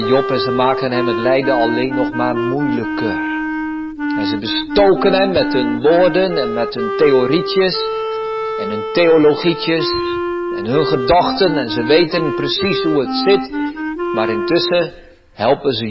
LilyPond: \new Staff \with { instrumentName = "clarinet" } { \time 4/4 \tempo 4 = 129 g'2 f'4 dis'4 | d'8 dis'8 f'8 d'8 dis'2~ | dis'8 d'4 dis'8 d'8 c'4 d'8~ | d'8 dis'4 gis'4 g'4.~ |
g'8 a'2.~ a'8~ | a'4 f'2 g'4 | c'8 d'8 dis'4 f'4 g'4 | c'4 d'8 dis'8 f'2 | }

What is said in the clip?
Job en ze maken hem het lijden alleen nog maar moeilijker. En ze bestoken hem met hun woorden en met hun theorietjes en hun theologietjes en hun gedachten en ze weten precies hoe het zit, maar intussen helpen ze